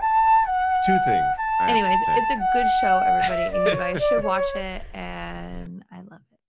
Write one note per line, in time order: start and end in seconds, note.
0.00 0.45 A5
0.45 1.36 F#5
1.37 2.37 A5
2.37 3.28 F#5
3.28 3.51 E5
3.51 3.72 D5
3.72 3.95 C#5
3.99 4.21 D5
4.21 4.66 C#5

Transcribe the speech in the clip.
Two things. I Anyways, it's a good show, everybody, and you guys should watch it. And I love it.